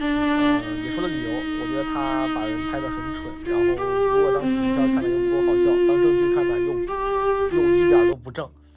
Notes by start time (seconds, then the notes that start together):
0.00 D4
0.61 D#4
3.46 F4
3.77 G4
4.39 C4
5.01 F4
6.87 G4
7.51 F4